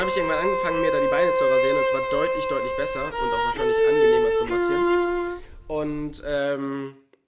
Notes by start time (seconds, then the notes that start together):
0.00 C5
3.10 A#4
3.57 A4
4.49 F4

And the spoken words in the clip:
habe ich irgendwann angefangen, mir da die Beine zu rasieren und es war deutlich, deutlich besser und auch wahrscheinlich angenehmer zum Massieren. Und ähm,